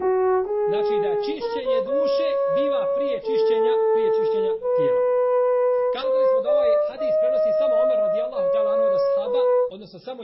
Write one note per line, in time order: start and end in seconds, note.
0.00 0.45 F#4
0.45 1.37 G#4
1.40 1.63 A#4
1.64 1.85 C5
1.85 3.23 C#5
3.23 4.61 A4
4.61 5.99 B4
6.00 6.44 C5
6.44 6.91 D5
6.97 8.32 D#5
8.32 9.24 C#5
9.24 9.70 B4